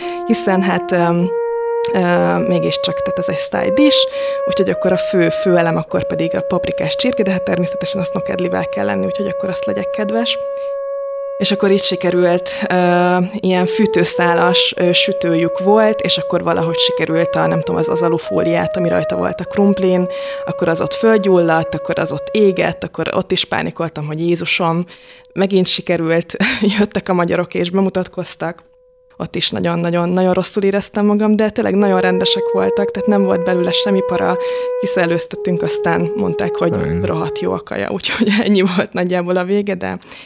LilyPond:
\new Staff \with { instrumentName = "horn" } { \time 4/4 \tempo 4 = 51 f'4 ais'8. c''16 cis''4 c''8 cis''8 | dis''4 cis''2.~ | cis''2.~ cis''8 a'8 | b'8 cis''4. b'8 cis''8 ais'8 dis''8~ |
dis''8 cis''2. b'8~ | b'1~ | b'2. ais'4 | b'2 gis'2 | }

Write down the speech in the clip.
hiszen hát um, Uh, mégiscsak, tehát ez egy side dish, úgyhogy akkor a fő, fő elem akkor pedig a paprikás csirke, de hát természetesen azt nokedlivel kell lenni, úgyhogy akkor azt legyek kedves. És akkor itt sikerült, ilyen fűtőszálas sütőjük volt, és akkor valahogy sikerült a, nem tudom, az, az alufóliát, ami rajta volt a krumplin, akkor az ott földgyulladt, akkor az ott égett, akkor ott is pánikoltam, hogy Jézusom, megint sikerült, jöttek a magyarok és bemutatkoztak ott is nagyon-nagyon nagyon rosszul éreztem magam, de tényleg nagyon rendesek voltak, tehát nem volt belőle semmi para, kiszelőztettünk, aztán mondták, hogy Szerint. rohadt jó a kaja, úgyhogy ennyi volt nagyjából a vége, de...